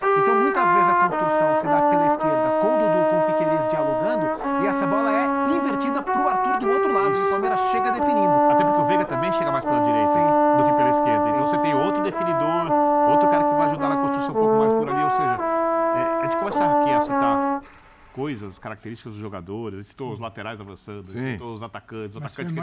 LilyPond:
\new Staff \with { instrumentName = "trombone" } { \time 4/4 \tempo 4 = 109 g'4 f'4 dis'4 d'4 | dis'1 | cis'2. fis'4 | g'4. fis'4 d'4.~ |
d'8 e'4 d'2~ d'8~ | d'2 e'4 d'4~ | d'4 cis'4 a4 fis'4 | e'2 d'4 cis'4 | }